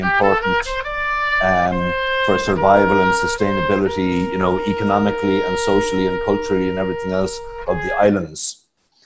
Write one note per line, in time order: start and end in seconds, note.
0.02 0.22 G4
0.22 0.41 A4
0.41 0.62 A#4
0.65 0.83 C5
0.83 1.68 D5
1.71 2.56 C5
2.56 3.39 A#4
3.39 3.81 C5
3.84 7.66 A#4
7.66 8.09 G#4